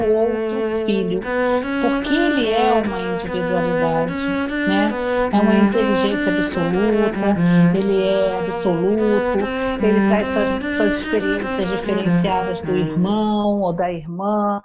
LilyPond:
\new Staff \with { instrumentName = "cello" } { \time 4/4 \tempo 4 = 147 a2. b4 | cis'4 d'4 a4 ais4 | b2 cis'4 d'4 | b4 g4 c'4 d'4 |
c'8 ais8 a8 g8 f4 ais4~ | ais2 b4 c'4 | g4 c'4 d'4 dis'8 d'8 | c'8 ais8 gis8 f8 ais4 dis4 | }